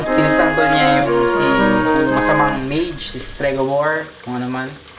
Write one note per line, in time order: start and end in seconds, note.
0.00 0.54 C4
0.00 0.54 D#4
0.00 1.05 G#4
0.00 0.50 D#5
0.54 0.79 C#4
0.54 0.78 C#4
0.54 1.06 F5
0.78 1.03 C4
0.78 1.03 D#4
1.03 1.31 A#3
1.03 1.54 F4
1.03 2.07 A#4
1.03 2.05 C#5
1.33 1.57 G#3
1.55 1.82 G3
1.55 2.56 D#4
1.82 2.07 D#3
2.05 2.59 G#3
2.05 2.61 G#4
2.05 2.55 C5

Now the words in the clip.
pinagtanggol niya yung si yung masamang mage, si Stregobor, kung ano man.